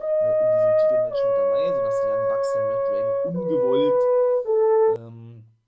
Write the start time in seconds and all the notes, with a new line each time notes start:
0.00 D#5
1.11 C#5
3.34 B4
4.44 A4